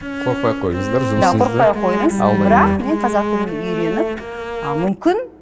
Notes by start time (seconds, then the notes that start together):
0.01 C#4
0.72 C4
1.40 A#3
1.74 G#3
2.10 G3
2.80 G#3
3.48 A3
4.18 A#3